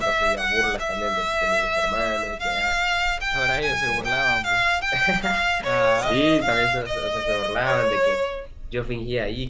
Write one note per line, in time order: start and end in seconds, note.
0.00 0.37 E5
0.37 0.77 F#5
0.79 2.39 E5
2.39 3.20 F5
3.20 3.60 G5
3.62 4.02 G#5
4.04 4.43 G5
4.43 4.81 F5
4.81 5.21 G5
5.22 5.62 F5
5.63 6.02 C#5
6.02 6.41 D#5
6.41 6.81 F5
6.85 7.65 D#5
7.65 8.46 C#5